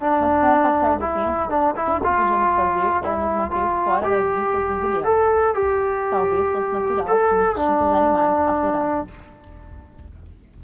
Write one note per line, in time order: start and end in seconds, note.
0.00 1.00 D4
1.00 1.49 E4
1.49 1.75 D4
1.76 2.01 E4
2.03 3.03 F4
3.03 3.51 E4
3.51 4.01 F4
4.03 5.04 G4
5.04 5.54 A4
5.54 7.05 G4
7.07 7.56 A4
7.56 9.07 D4